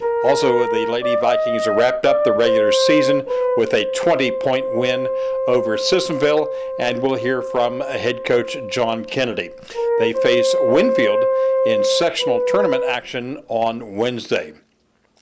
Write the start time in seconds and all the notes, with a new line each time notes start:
0.01 A#4
1.01 D5
1.21 D#5
2.03 D5
2.42 C5
3.26 B4
3.64 C5
9.74 A#4
10.13 C5
12.18 B4